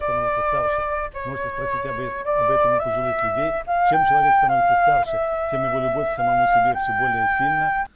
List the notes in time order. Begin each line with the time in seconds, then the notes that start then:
0.00 D5
1.13 C#5
2.25 D5
2.79 E5
3.66 F5
3.93 G5
4.48 F5
5.05 E5
6.17 F5
6.73 G5